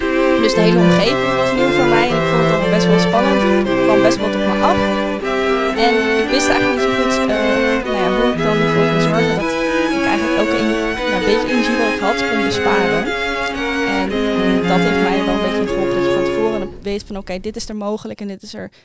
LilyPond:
<<
  \new Staff \with { instrumentName = "violin" } { \time 4/4 \tempo 4 = 115 c''4. d''8 e''4 f''4 | e''4 d''2 c''4 | d''2 e''4 fis''4 | g''4 e''4 fis''4 dis''4 |
e''4. fis''8 gis''2 | fis''2 gis''4 f''4 | fis''4 f''4 fis''4 dis''4 | f''4 dis''4 cis''2 | }
  \new Staff \with { instrumentName = "violin" } { \time 4/4 g'4 a'8 b'8 c''4. b'8 | c''4. a'8 b'4 g'4 | b'2 g'4 a'4 | g'2 c''4 fis'4 |
gis'4. a'8 b'4 cis''4~ | cis''4 b'8 a'8 gis'2~ | gis'2 ais'4 gis'4~ | gis'1 | }
  \new Staff \with { instrumentName = "viola" } { \time 4/4 e'4 f'4 g'4 f'4 | g'4 a'4 g'8 f'8 e'4 | d'2 c'2 | d'4 c'2 b4~ |
b2 e'2~ | e'4 dis'2 cis'4 | gis4 cis'2 c'4 | cis'4. c'8 f'2 | }
  \new Staff \with { instrumentName = "cello" } { \time 4/4 c'4 f4 c4 d4 | e4 f4 g4 c4 | g2 c'8 ais8 a4 | b4 c'4 a4 b4 |
e2 e'8 dis'8 cis'8 b8 | a4 b4 c'4 cis'4 | c'4 cis'4 ais4 gis8 fis8 | f8 fis8 gis4 cis2 | }
>>